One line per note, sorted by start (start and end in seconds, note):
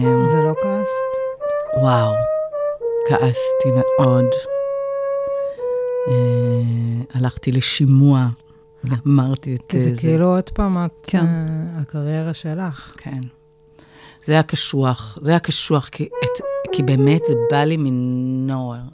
0.02 0.54 A#4
0.54 1.37 C5
1.39 1.66 D5
1.66 2.49 D#5
2.51 2.79 D5
2.80 3.33 A#4
3.33 4.43 C5
4.43 5.55 C#5
5.57 6.66 B4
6.66 16.11 A4
16.11 16.39 B4
16.40 16.67 C#5
16.67 16.95 F#4
16.95 17.20 G#4
17.20 17.75 A#4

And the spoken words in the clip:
ולא כעסת? וואו, כעסתי מאוד. אה, הלכתי לשימוע ואמרתי את כי זה אה, כאילו עוד פעם את, כן. אה, הקריירה שלך. כן. זה היה קשוח, זה היה קשוח, כי, את, כי באמת זה בא לי מנוער.